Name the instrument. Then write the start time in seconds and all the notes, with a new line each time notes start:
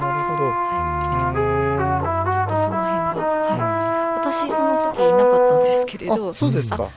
trombone
0.00 F4
1.34 G#4
1.78 F#4
2.04 E4
2.25 F#4
2.48 D#4
2.71 E4
3.17 D#4
3.58 E4
4.50 D#4
4.97 B3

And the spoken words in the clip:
なるほど、はい、ちょっとその辺が、はい、私その時いなかったんですけれど。そうですか。